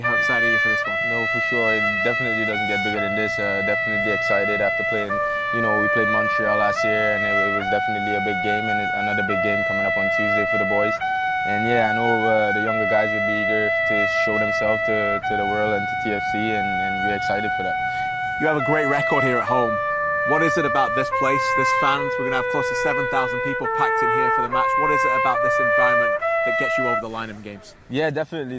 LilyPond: \new Staff \with { instrumentName = "trumpet" } { \time 4/4 \tempo 4 = 71 d''4 e''2 fis''8 e''8~ | e''2 d''2 | e''4 fis''2 e''4~ | e''4 fis''2 e''4~ |
e''2 fis''2~ | fis''2 e''4 d''4~ | d''4 c''4 b'2 | a'4 c''4 d''4 e''4 | }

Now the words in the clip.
How excited are you for this one? No, for sure. It definitely doesn't get bigger than this. Uh, definitely excited after playing. You know, we played Montreal last year, and it, it was definitely a big game, and it, another big game coming up on Tuesday for the boys. And yeah, I know uh, the younger guys would be eager to show themselves to, to the world and to TFC, and, and we're excited for that. You have a great record here at home. What is it about this place, this fans? We're going to have close to 7,000 people packed in here for the match. What is it about this environment that gets you over the line in games? Yeah, definitely.